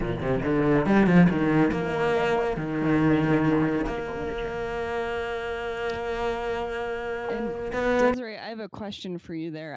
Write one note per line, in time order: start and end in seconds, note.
0.00 0.20 A#2
0.20 0.42 C3
0.43 0.86 D3
0.86 1.06 G3
1.06 1.27 F3
1.29 1.71 D#3
1.71 2.57 A#3
2.57 3.85 D#3
3.86 7.72 A#3
7.73 8.14 B3